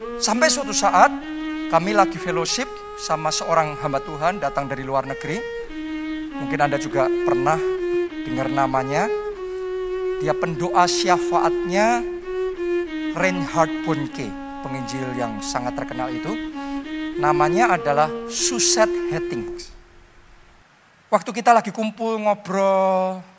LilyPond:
\new Staff \with { instrumentName = "viola" } { \time 4/4 \tempo 4 = 98 ais8 b8 cis'4 dis'4 e'8 fis'8 | gis'1~ | gis'16 ais'4 dis'4 cis'8 dis'8 f'8.~ | f'16 fis'8 f'8 dis'4 gis'4 fis'8.~ |
fis'4~ fis'16 f'2~ f'8. | fis'8 f'8 dis'8 cis'8 dis'4 cis'4~ | cis'2 dis'4 cis'8 dis'8 | f'4 ais4 f'2 | }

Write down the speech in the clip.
sampai suatu saat kami lagi fellowship sama seorang hamba Tuhan datang dari luar negeri. Mungkin Anda juga pernah dengar namanya. Dia pendoa syafaatnya Reinhard Bonke, penginjil yang sangat terkenal itu. Namanya adalah Suset Hattings. Waktu kita lagi kumpul ngobrol,